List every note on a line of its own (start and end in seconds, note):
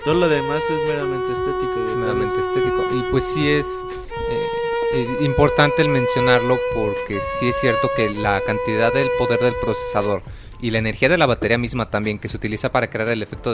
0.00 0.99 A#4
0.99 4.04 F#4
4.09 5.05 A#4
5.05 7.09 B4
7.12 8.14 C#5
8.15 10.19 B4